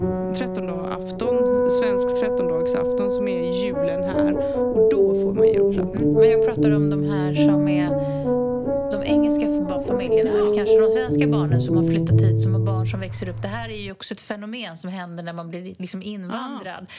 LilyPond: \new Staff \with { instrumentName = "tuba" } { \time 4/4 \tempo 4 = 149 fis2. b4~ | b1~ | b4~ b16 cis'4 d'8 cis'8 b8 a16~ | a16 g4 a8 g8 fis8 d8 a8.~ |
a16 d2 d'4~ d'16 cis'8~ | cis'8 b4 cis'4 d'4. | cis'8 b8 a8 gis4 a4 d8~ | d8 b,8 e4 a,2 | }